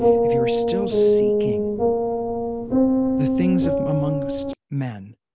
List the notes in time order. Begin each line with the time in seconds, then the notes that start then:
0.00 A#3
0.90 G#3
1.79 A#3
2.71 C4
3.62 C#4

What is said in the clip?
If you are still seeking the things of amongst men